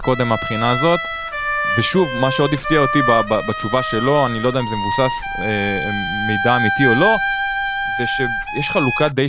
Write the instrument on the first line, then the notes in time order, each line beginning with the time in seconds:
oboe
0.02 E5
1.31 D5
1.94 C5
2.63 D5
3.25 D#5
4.58 A#5
5.22 G5
8.46 G#5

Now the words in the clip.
קודם מהבחינה הזאת. ושוב, מה שעוד הפתיע אותי בתשובה שלו, אני לא יודע אם זה מבוסס אה, מידע אמיתי או לא, זה שיש חלוקה די